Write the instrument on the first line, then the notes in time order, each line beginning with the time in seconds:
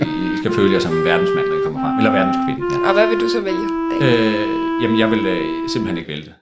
clarinet
0.00 D#4
0.45 F4
0.87 G4
1.72 C4
2.58 F4
3.45 E4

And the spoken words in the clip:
I skal føle jer som en verdensmand, når I kommer frem. Eller verdenskvinde, ja. Og hvad vil du så vælge? Daniel? Øh, jamen, jeg vil øh, simpelthen ikke vælge det.